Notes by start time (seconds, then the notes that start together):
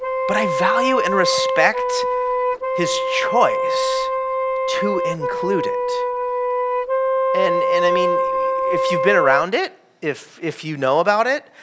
0.00 C5
1.71 B4
2.59 C5
5.19 B4
6.86 C5